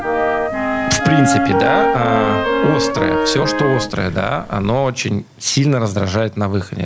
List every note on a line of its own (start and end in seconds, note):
0.00 0.50 D#3
0.00 0.50 A#3
0.00 0.48 G4
0.06 0.99 D#5
0.50 0.99 G#3
0.50 0.99 C4
0.50 1.49 G#4
0.99 1.48 C#4
0.99 1.97 C#4
0.99 1.48 F5
1.48 1.97 A#3
1.48 1.98 A#4
1.48 1.97 G5
1.97 2.43 A3
1.97 2.46 C4
1.97 2.94 C5
1.97 2.21 F5
2.22 2.44 D#5
2.43 2.91 A#3
2.43 2.94 C#4
2.43 3.40 C#5
2.94 3.42 D#3
2.94 3.91 D#4
2.94 3.42 A#4
3.41 3.90 G#3
3.41 3.91 G#4
3.41 3.89 C5